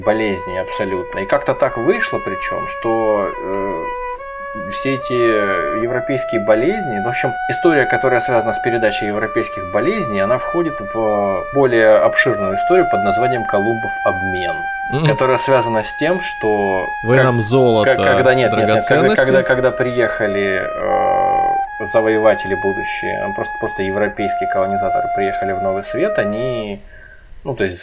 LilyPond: \new Staff \with { instrumentName = "flute" } { \time 4/4 \tempo 4 = 72 b'2 cis''2 | b'4 cis''4 d''4 e''4 | fis''2. d''4~ | d''2 dis''4 f''4 |
g''2 ais''4 gis''4~ | gis''4 f''2 dis''4~ | dis''4 g''4 gis''2~ | gis''4 f''2 dis''4 | }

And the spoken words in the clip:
болезней абсолютно. И как-то так вышло причем, что э, все эти европейские болезни, в общем, история, которая связана с передачей европейских болезней, она входит в более обширную историю под названием Колумбов обмен, mm. которая связана с тем, что вы как, нам золото, как, когда нет, нет, нет, когда, когда, когда приехали э, завоеватели будущие, просто просто европейские колонизаторы приехали в Новый Свет, они, ну то есть